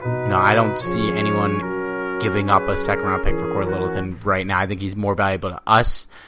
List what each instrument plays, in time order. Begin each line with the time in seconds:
0.00 tuba B2, trombone D#4, horn F#4, trumpet B4
0.81 tuba F3, trombone C#4, horn G#4, trumpet C#5
1.61 tuba F#3, horn F#4, trumpet A#4
2.46 horn G#4, trumpet B4
2.84 trumpet A#4
3.25 tuba E3, trumpet G#4, horn A#4
3.67 trumpet F#4